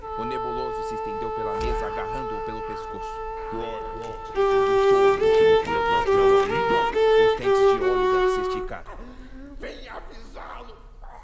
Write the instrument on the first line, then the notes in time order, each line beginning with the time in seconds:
violin
0.00 A4
4.35 G4
5.19 A4
5.66 A#4
6.05 G4
6.49 A#4
6.93 A4
7.43 G4
7.81 F#4